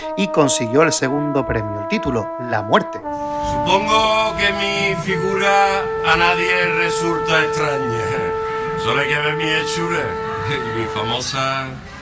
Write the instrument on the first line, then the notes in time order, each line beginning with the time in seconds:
trombone
0.00 D#4
1.00 E4
3.02 D4
4.05 E4
5.07 A4